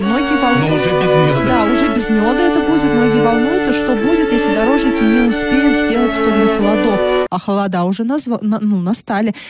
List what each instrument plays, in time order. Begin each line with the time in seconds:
0.00 cello A#3, viola C#4, violin C#5 F#5
0.66 cello B3, viola F#4, violin B4 D5
1.32 cello C#4, viola E4, violin E5
1.67 violin A4
1.95 viola D4, cello D4
2.01 violin F#5
2.68 cello D3
3.31 cello D4
3.98 cello C#4, viola E4, violin A5
4.28 viola D4
4.64 viola E4
4.94 violin G5
5.28 cello D4, viola D4, violin F#5
5.93 cello A3, viola C#4, violin E5
6.60 cello B3, viola D4, violin D5
6.93 viola F#4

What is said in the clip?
Многие волнуются. Но уже без меда. Да, уже без меда это будет. Многие волнуются, что будет, если дорожники не успеют сделать все для холодов. А холода уже назва- на- ну, настали.